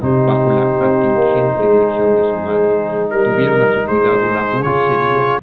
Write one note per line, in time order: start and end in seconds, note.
0.00 0.78 C3
0.00 4.62 D#4
0.00 1.55 G4
0.00 3.09 C5
0.79 1.15 C4
1.15 1.54 A#3
1.55 3.11 G#3
1.55 3.09 G#4
3.09 3.87 G3
3.09 3.86 A#4
3.09 3.87 A#4
3.87 4.64 G#3
3.87 5.39 G#4
3.87 4.62 C5
4.62 5.39 C#3
4.62 5.39 F4
4.62 5.39 C#5